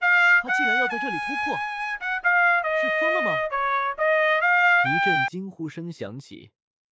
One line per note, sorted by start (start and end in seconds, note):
0.01 0.45 F5
0.47 0.89 F#5
0.89 2.00 G#5
2.00 2.22 F#5
2.23 2.63 F5
2.63 3.50 D#5
3.50 3.94 C#5
3.98 4.41 D#5
4.41 4.85 F5
4.85 5.28 G5